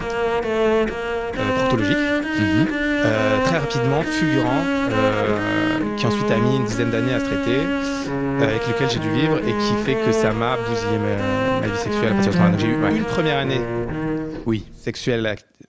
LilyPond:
\new Staff \with { instrumentName = "cello" } { \time 4/4 \tempo 4 = 134 ais4 a4 ais4 c'4 | d'4 dis'4 d'4 c'4 | ais4 dis'4 cis'4 c'8 ais16 gis16 | dis'4 gis2 cis'4~ |
cis'2 cis4 ais4 | dis4 gis4 a4 ais4~ | ais4 c'4 ais8 gis8 g8 f8 | dis4 ais4 ais,4 dis4 | }